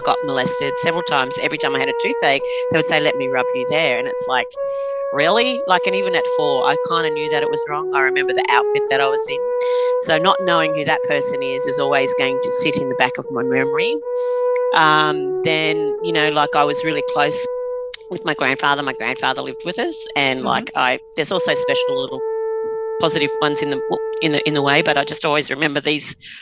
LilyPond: \new Staff \with { instrumentName = "horn" } { \time 4/4 \tempo 4 = 76 b'2 ais'4 b'4~ | b'4.~ b'16 cis''4. b'8.~ | b'8. ais'4 fis'4 gis'8 a'8 b'16~ | b'8. cis''4 b'2~ b'16~ |
b'8. ais'4 b'4 fis'4 gis'16~ | gis'16 a'8 b'2 a'4~ a'16~ | a'2. b'4 | a'1 | }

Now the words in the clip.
got molested several times. Every time I had a toothache, they would say, "Let me rub you there," and it's like, really? Like and even at four i kind of knew that it was wrong. I remember the outfit that i was in. So not knowing who that person is is always going to sit in the back of my memory. Um, then you know like i was really close with my grandfather. My grandfather lived with us and Mhm. like i there's also special little positive ones in the in the in the way but i just always remember these